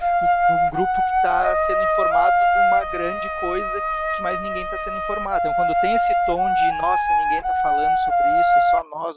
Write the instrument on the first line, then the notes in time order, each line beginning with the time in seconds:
flute
0.00 F5
0.72 F#5
1.42 D#5
2.10 F5
2.80 D#5
5.29 F5
6.36 F#5
6.69 G#5
7.42 F#5
8.10 F5